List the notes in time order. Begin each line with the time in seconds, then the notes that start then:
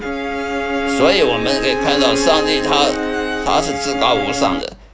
0.00 C#4 G#4 F5
1.15 C4 D#4 G#5
1.76 C#4
2.32 D#4
2.90 F#5
3.49 C#4 F5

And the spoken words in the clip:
所以我们可以看到，上帝他他是至高无上的，